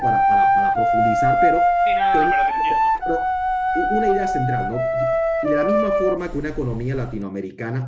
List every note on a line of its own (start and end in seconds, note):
0.00 0.74 G5
0.75 1.98 F5
1.98 2.48 G5
2.48 2.98 A5
2.99 4.72 F#5
4.72 5.44 E5
5.44 6.18 D5